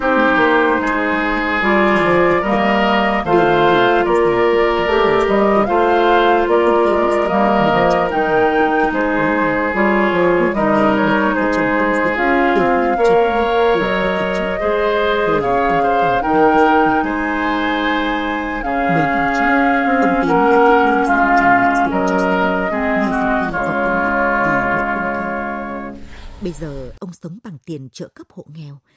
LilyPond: <<
  \new Staff \with { instrumentName = "flute" } { \time 4/4 \tempo 4 = 74 c''2 d''4 dis''4 | f''4 d''4. dis''8 f''4 | d''4 dis''4 g''4 c''4 | cis''4 dis''8 cis''8 c''4 f''4~ |
f''4 dis''2 f''4 | g''4 gis''2 f''4~ | f''4 fis''4 f''4 dis''4~ | dis''4 cis''2. | }
  \new Staff \with { instrumentName = "oboe" } { \time 4/4 g'4 gis'2 ais'4 | c''4 ais'2 c''4 | ais'2. gis'4~ | gis'4 ais'4 gis'2 |
cis''2 c''4 cis''8 c''8 | ais'4 c''2 gis'4~ | gis'4 ais'4 f'4 ais'4 | gis'8 fis'8 f'2. | }
  \new Staff \with { instrumentName = "clarinet" } { \time 4/4 dis'2 f'4 ais4 | f'2 g'4 f'4~ | f'4 ais4 dis'2 | f'4 dis'2 f'4 |
ais'2 gis'2 | dis'2. cis'4~ | cis'1 | c'4 gis2. | }
  \new Staff \with { instrumentName = "bassoon" } { \time 4/4 c'8 ais8 gis4 g8 f8 g4 | a4 ais4 a8 g8 a4 | ais8 gis8 g8 f8 dis4 gis4 | g8 f8 g4 gis4 cis'8 c'8 |
ais4 fis4 gis4 cis4 | dis4 gis2 cis4 | cis'8 c'8 ais4 gis4 fis4 | gis4 cis2. | }
>>